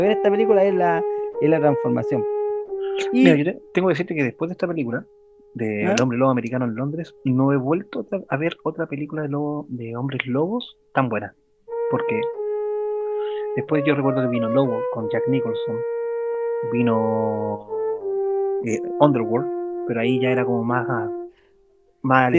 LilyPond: \new Staff \with { instrumentName = "horn" } { \time 4/4 \tempo 4 = 90 g'4 gis'4 ais'4 gis'4 | g'4 gis'2.~ | gis'1~ | gis'1~ |
gis'4. ais'4 gis'4.~ | gis'8 cis''8 dis''8 cis''8 b'8 ais'4.~ | ais'2~ ais'8 a'8 g'4 | f'2 g'4 f'4 | }